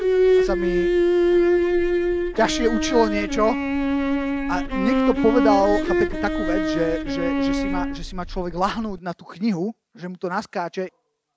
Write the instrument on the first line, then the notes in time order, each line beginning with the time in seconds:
viola
0.00 F#4
0.46 F4
2.36 D#4
3.28 C#4
4.69 C4
5.15 C#4
5.61 D#4
5.86 F4
6.12 D#4
7.05 C#4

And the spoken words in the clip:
a sa mi ťažšie učilo niečo a niekto povedal, chápete, takú vec, že, že, že, si má, že si má človek lahnúť na tú knihu, že mu to naskáče.